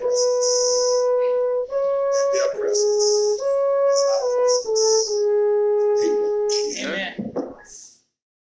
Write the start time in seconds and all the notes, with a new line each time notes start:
0.00 B4
1.69 C#5
2.54 G#4
3.38 C#5
4.21 B4
4.65 A4
5.06 G#4